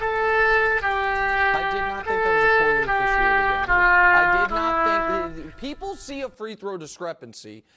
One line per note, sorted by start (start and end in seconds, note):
0.00 0.81 A4
0.81 2.04 G4
2.06 2.86 A4
2.86 3.67 G4
3.67 4.48 F4
4.49 5.30 E4